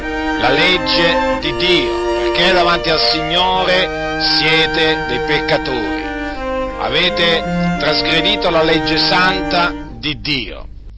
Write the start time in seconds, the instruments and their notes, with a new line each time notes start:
0.00 cello D#4, viola D#4, violin A#4 G5
0.36 cello D4
0.70 cello C4, violin C5 A5
1.41 cello A#3, viola F4, violin D5 A#5
2.85 viola A#4, violin F5
3.53 cello D#3, violin D#5 G5
4.23 viola D#4, violin A#4
5.65 cello D#4
6.01 cello D4
6.35 cello C4, violin C5
6.71 cello A#3
7.06 cello G#3, violin F5
7.44 cello F3
7.75 cello A#3, viola D4, violin A#4
8.47 cello D#3, viola D#4, violin G5
9.18 viola D4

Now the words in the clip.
la legge di Dio, perché davanti al Signore siete dei peccatori, avete trasgredito la legge santa di Dio.